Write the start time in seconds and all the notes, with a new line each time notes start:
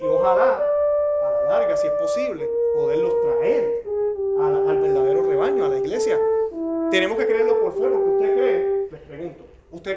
0.00 C5
0.57 D5
2.38 A#4
3.85 G#4
4.14 G4
5.92 A4
6.51 E4
7.13 A4
7.72 G4